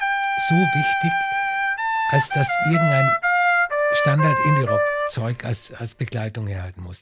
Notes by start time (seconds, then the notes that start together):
0.00 G5
1.77 A5
2.29 G5
2.48 F5
2.72 E5
3.22 F5
3.70 D5
4.18 C5
4.66 D5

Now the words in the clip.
so wichtig, als dass irgendein Standard-Indie-Rock-Zeug als, als Begleitung herhalten muss.